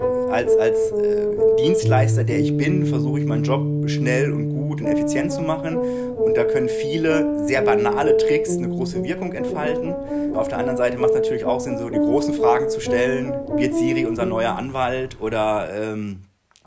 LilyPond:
\new Staff \with { instrumentName = "tuba" } { \time 4/4 \tempo 4 = 131 b4 a4 gis4 a4 | a,4 d2.~ | d2~ d8 d'4 cis'8~ | cis'8 b4 a2 d'8~ |
d'8 gis4 a4 f4 fis8~ | fis8 b16 fis16 b8 cis'8 d'8 cis'8 b4 | a4 b8 cis'8 d'4 a4 | b4 cis'8 d'8 e'4 fis4 | }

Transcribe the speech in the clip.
als, als äh, Dienstleister, der ich bin, versuche ich meinen Job schnell und gut und effizient zu machen. Und da können viele sehr banale Tricks eine große Wirkung entfalten. Auf der anderen Seite macht es natürlich auch Sinn, so die großen Fragen zu stellen. Wird Siri unser neuer Anwalt oder ähm,